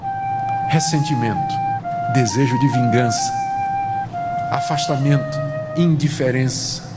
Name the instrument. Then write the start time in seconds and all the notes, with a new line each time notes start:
flute
0.00 G5
0.90 G#5
1.35 G5
1.82 F5
2.28 A#5
2.72 F5
3.17 G5
4.11 F5
5.00 D#5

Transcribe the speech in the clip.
ressentimento, desejo de vingança, afastamento, indiferença.